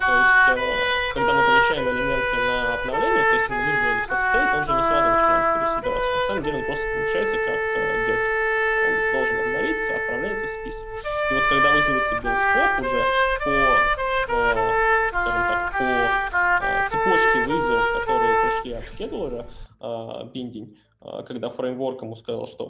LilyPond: \new Staff \with { instrumentName = "oboe" } { \time 4/4 \tempo 4 = 103 fis'4 b'4 ais'4 b'4~ | b'4 a'4 gis'4 fis'4 | e'2 b'4 a'4~ | a'1~ |
a'2. d''4~ | d''4 g'4 c''4 d''4 | c''8 ais'8 a'4 f'4 g'4 | f'8 g'8 a'4 ais'4 a'4 | }